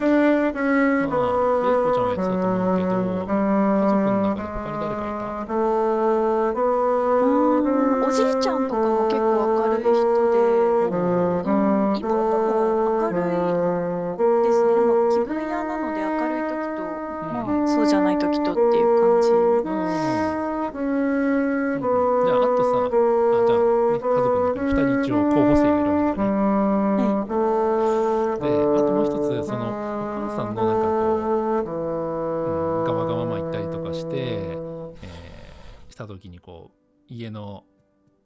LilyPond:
\new Staff \with { instrumentName = "bassoon" } { \time 4/4 \tempo 4 = 55 d'8 cis'8 b4 fis4 g4 | gis4 a4 b4 c'4 | a4 ais4 f8 g8 a4 | f4 ais4 dis'2 |
d'4 ais4 dis'4 cis'4 | b4 ais4 b8 cis'8 d'4 | g4 a4 d4 gis4 | a4 e2. | }